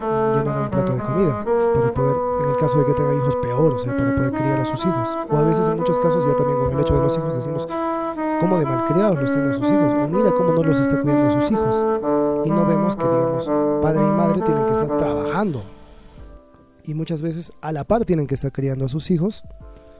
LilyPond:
\new Staff \with { instrumentName = "bassoon" } { \time 4/4 \tempo 4 = 125 a4 gis8 fis8 gis4 ais4 | b1 | cis'4 dis'4 e'4 a4 | b2 e2 |
e'4 dis'4 e'4 cis'4 | d'4 b4 cis'4 d'4 | a4 d4 g4 e4 | d4 g4 a4 d4 | }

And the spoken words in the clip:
llenar un plato de comida para poder, en el caso de que tengan hijos, peor, o sea, para poder criar a sus hijos. O a veces, en muchos casos, ya también con el hecho de los hijos, decimos, ¿cómo de malcriados los tienen sus hijos? O mira cómo no los está cuidando a sus hijos. Y no vemos que, digamos, padre y madre tienen que estar trabajando. Y muchas veces a la par tienen que estar criando a sus hijos